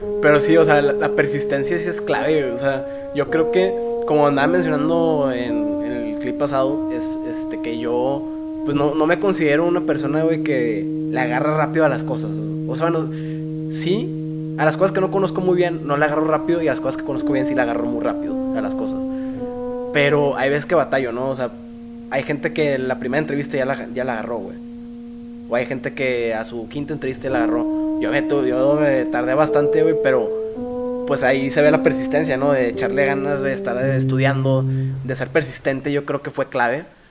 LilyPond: \new Staff \with { instrumentName = "tuba" } { \time 4/4 \tempo 4 = 55 gis2 cis'4 ais4 | c'4 d'4 dis'2 | dis1~ | dis2~ dis8. dis'4 d'16~ |
d'8. c'4 b4 ais4~ ais16~ | ais1~ | ais4 dis'2 a4 | b4 c'4 g4 c4 | }